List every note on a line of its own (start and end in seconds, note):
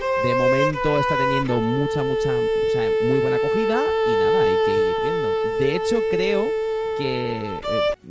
0.00 0.72 C5
0.73 1.45 B4
1.47 7.62 A4
7.62 7.94 D5